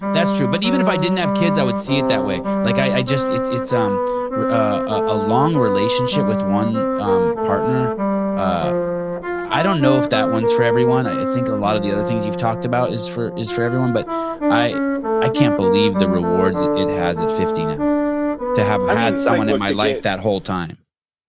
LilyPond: \new Staff \with { instrumentName = "bassoon" } { \time 4/4 \tempo 4 = 98 g4 fis4 g4 c4 | g4 c'4 b4 c'4 | a4 b4 g4 c'8 ais8 | a4 g4 f4 f'8 e'8 |
d'8 c'8 ais4 c'4 f4~ | f2 f'4 e'8 d'8 | cis'8 a8 d'8 ais8 g8 a8 d4 | a4 d'4 b4 cis'4 | }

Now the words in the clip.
That's true. But even if I didn't have kids, I would see it that way. Like I, I just it's it's um uh, a, a long relationship with one um partner. Uh, I don't know if that one's for everyone. I I think a lot of the other things you've talked about is for is for everyone. But I I can't believe the rewards it has at fifty now to have I had mean, someone like, in look, my life get- that whole time.